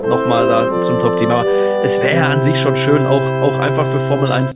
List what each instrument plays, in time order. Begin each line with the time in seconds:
0.00 tuba A3, trombone C4, horn E4, clarinet C5
0.36 tuba G3
0.68 tuba F3, horn A4, clarinet D5
1.35 tuba G3, trombone B3, horn G4
2.09 tuba C3, trombone E4, clarinet C5